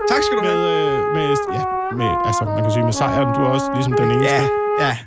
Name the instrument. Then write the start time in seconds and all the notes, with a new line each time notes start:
trombone
0.00 G#4
1.47 F#4
1.96 F4
2.45 D#4
2.93 C#4
3.91 G#4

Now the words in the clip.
Tak skal du have. Med, øh, med, ja, med, altså, man kan sige med sejren. Du er også ligesom den eneste, Ja, ja.